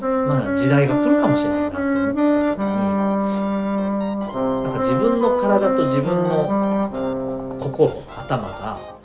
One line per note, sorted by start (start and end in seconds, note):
0.00 0.42 C4
0.42 0.85 C#4
0.88 1.72 D4
1.72 2.14 C#4
2.14 2.56 D4
2.56 4.29 G3
4.32 4.75 C3
4.75 5.18 C4
5.18 5.61 B3
5.62 6.04 C4
6.04 6.46 F3
6.46 6.89 G3
6.89 7.76 C3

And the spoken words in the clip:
まあ、時代が来るかもしれないなって思った時になんか自分の体と自分の心頭が